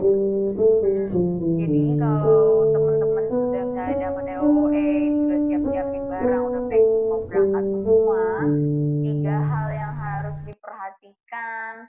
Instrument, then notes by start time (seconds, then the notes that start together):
tuba
0.00 G3
0.57 A3
0.81 G3
1.13 F3
1.39 E3
1.66 D3
2.23 A3
3.30 B3
3.86 C#4
4.40 D4
5.64 C#4
6.21 B3
6.71 A3
7.33 G3
7.85 A3
8.38 D3